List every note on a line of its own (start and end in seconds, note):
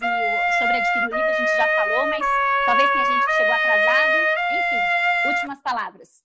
0.01 1.11 F5
1.11 2.20 D#5
2.20 3.27 C#5
3.27 4.36 D#5
4.36 5.45 F5